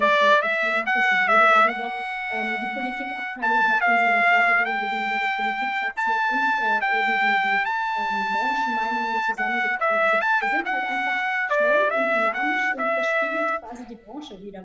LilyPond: \new Staff \with { instrumentName = "trumpet" } { \time 4/4 \tempo 4 = 141 d''4 e''4 fis''4 e''4 | fis''1 | a''4 f''2 g''4~ | g''2 a''2 |
g''2 a''2~ | a''2 fis''4 e''4 | a''8 g''8 fis''2 d''4 | e''4 fis''4 e''2 | }